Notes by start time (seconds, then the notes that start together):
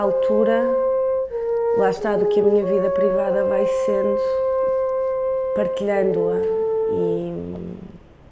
0.00 C5
1.30 A#4
1.97 G#4
2.60 C#5
3.25 C5
5.91 A4